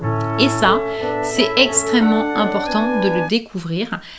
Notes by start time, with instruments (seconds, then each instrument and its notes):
0.00 tuba A2, trombone C#4, horn E4, trumpet A4
0.64 tuba A3, horn A4
0.72 trumpet E5
1.00 tuba B3, trombone D4
1.34 tuba C#4, trombone E4
1.65 tuba A3, trombone C#4
2.00 tuba D4, trombone D4, trumpet F#5
2.35 tuba C#4
2.65 tuba B3, horn B4, trumpet G#5